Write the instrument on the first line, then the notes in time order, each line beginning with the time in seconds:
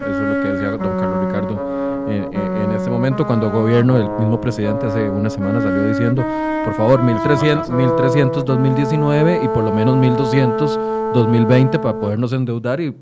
bassoon
0.00 C#4
0.79 F#3
1.53 C#3
2.33 F#3
3.08 G#3
3.85 G#2
4.61 C#3
5.38 C#4
6.16 D#4
6.93 E4
7.67 E3
8.46 A3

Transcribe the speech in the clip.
Eso es lo que decía don Carlos Ricardo en, este momento cuando el gobierno, el mismo presidente hace una semana salió diciendo, por favor, 1.300, 1.300 2019 y por lo menos 1.200 2020 para podernos endeudar y,